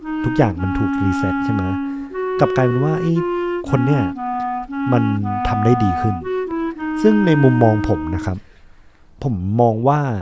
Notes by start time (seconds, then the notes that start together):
0.00 D#4
0.55 C#4
2.10 F#4
3.12 F4
3.63 C#4
4.13 B3
4.68 C#4
5.21 B3
6.21 F#4
6.46 E4
6.75 D#4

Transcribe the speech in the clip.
ทุกอย่างมันถูก reset ใช่ไหม กลับกลายเป็นว่าไอ้คนเนี่ยมันทำได้ดีขึ้นซึ่งในมุมมองผมนะครับผมมองว่า